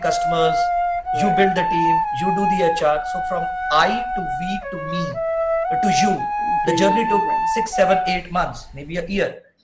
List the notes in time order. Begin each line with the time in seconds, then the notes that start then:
0.00 F5
1.03 F#5
1.55 A5
2.04 G#5
2.83 F#5
4.62 C#5
5.13 E5
5.64 F#5
6.17 G#5
6.66 A5
7.69 F#5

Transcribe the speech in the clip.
customers. Right. You build the team. You do the HR. So from I to V to me uh, to you, the journey took six, seven, eight months, maybe a year.